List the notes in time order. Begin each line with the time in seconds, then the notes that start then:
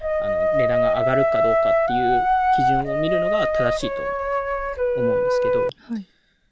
0.00 D#5
0.94 E5
1.87 F#5
2.84 D#5
3.80 C#5
4.76 B4